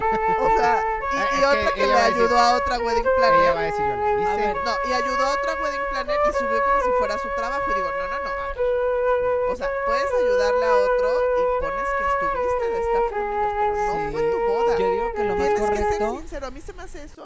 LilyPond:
\new Staff \with { instrumentName = "flute" } { \time 4/4 \tempo 4 = 119 a'2 cis''4. c''8 | cis''4. ais'8 c''4 gis'4~ | gis'4 cis''2. | d''8 cis''4 b'8 cis''2~ |
cis''4 b'2 cis''4 | b'2. cis''4~ | cis''8 b'8 ais'4 gis'2 | ais'2 gis'2 | }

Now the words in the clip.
O sea, y, Ah, y es que otra que, le va a decir- ayudó a otra wedding planner. Ella va a decir, yo la hice. A ver. No, y ayudó a otra wedding planner y subió como si fuera su trabajo. Y digo, no, no, no, a ver. Mm. O sea, puedes ayudarle a otro y pones que estuviste de staff con ellos, pero no Sí, fue tu boda. Yo digo que lo más Tienes que ser correcto, sincero. A mí se me hace eso.